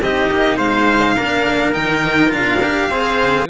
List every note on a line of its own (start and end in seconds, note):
0.00 0.29 C4
0.00 1.16 D#4
0.00 0.56 G4
0.00 0.58 D#5
0.31 0.58 A#3
0.56 1.16 G#3
0.56 1.14 C5
0.56 1.73 F5
1.16 1.76 A#3
1.16 1.72 D4
1.16 2.89 A#4
1.72 2.32 D#3
1.72 2.28 D#4
1.72 2.31 G5
2.28 2.89 D4
2.28 2.57 F4
2.28 3.46 F5
2.62 2.91 G4
2.89 3.46 C4
2.89 3.46 G#4
2.89 3.46 C5